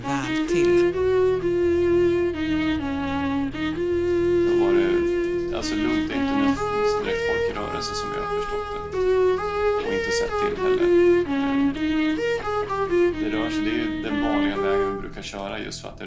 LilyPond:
\new Staff \with { instrumentName = "viola" } { \time 4/4 \tempo 4 = 128 cis'8 dis'8 f'4 fis'4 f'4~ | f'4 dis'4 cis'4. dis'8 | f'1 | dis'4 cis'4 gis'4 ais'4 |
gis'2. fis'4 | gis'4 ais'4 gis'8 fis'8 f'4 | cis'4 dis'4 ais'8 gis'8 g'8 f'8 | dis'2 d'4 g'4 | }